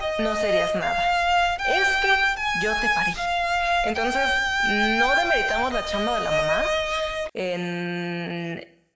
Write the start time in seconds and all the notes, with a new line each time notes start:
0.00 D#5
0.82 F5
1.58 G5
2.36 G#5
3.16 F5
3.94 G5
5.71 D#5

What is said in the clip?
no serías nada. Es que yo te parí. Entonces, no demeritamos la chamba de la mamá en